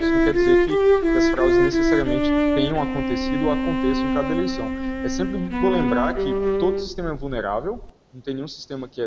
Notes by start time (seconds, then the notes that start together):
0.00 E4
0.33 F4
0.69 G4
1.02 E4
1.38 F4
1.72 E4
2.04 D4
2.76 C4
5.50 B3
6.16 G3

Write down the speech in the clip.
Isso não quer dizer que, que as fraudes necessariamente tenham acontecido ou aconteçam em cada eleição. É sempre bom lembrar que todo sistema é vulnerável, não tem nenhum sistema que é